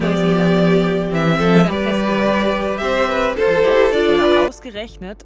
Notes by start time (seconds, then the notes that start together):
0.00 F3 B3 G4 D5
1.09 E3 C4 E5
1.37 F3 A4
1.68 G3 G4 B4 D5
2.77 C4 C5 E5
3.09 B4
3.36 F4 A4 C5
3.63 E4 G4
3.91 D4 F4 D5
4.22 B4